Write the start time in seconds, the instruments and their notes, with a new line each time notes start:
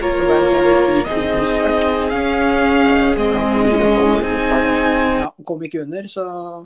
0.00 cello A#3, viola F4, violin A#4 C#5
1.04 cello C4, viola D#4, violin G#4 D#5
2.09 viola C#4, cello C#4, violin F5
3.16 cello G#3, viola C4, violin D#5
3.71 viola C#4
4.21 cello C4, viola D#4, violin G#5